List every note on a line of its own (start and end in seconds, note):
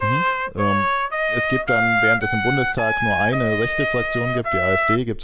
0.00 0.53 C5
0.57 1.11 C#5
1.11 1.66 D#5
1.66 2.20 F5
2.20 2.76 F#5
2.77 3.32 G#5
3.32 4.43 D#5
4.44 4.99 E5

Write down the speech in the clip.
Mhm. Ähm, es gibt dann, während es im Bundestag nur eine rechte Fraktion gibt, die AfD, gibt